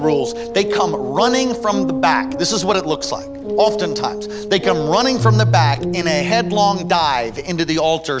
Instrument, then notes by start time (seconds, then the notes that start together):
tuba
0.00 A#3
0.58 G#3
1.15 A#3
1.71 C4
2.30 C#4
3.43 G#3
4.62 A#3
5.18 A#2
5.80 F3